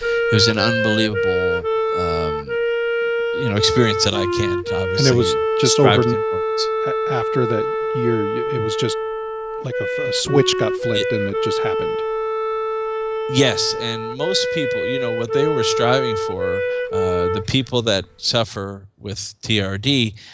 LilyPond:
\new Staff \with { instrumentName = "clarinet" } { \time 4/4 \tempo 4 = 110 ais'4 c''4 ais'4 a'4~ | a'8 ais'2 a'4 f'8~ | f'8 ais'4 a'2~ a'8~ | a'1~ |
a'4.~ a'16 b'4 fis'4 b'16~ | b'8. a'2.~ a'16~ | a'2 b'2 | a'2 b'4 a'4 | }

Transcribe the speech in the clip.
it was an unbelievable, um, you know, experience that I can't obviously. And it was just over-. After that year, it was just like a switch got flipped and it just happened. Yes, and most people, you know, what they were striving for, uh, the people that suffer with TRD